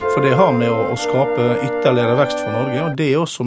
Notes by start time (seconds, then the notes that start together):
0.00 A3 F4 C5 F5
0.51 C4
0.95 A#3 D4 A#4
1.96 B3 D5 G5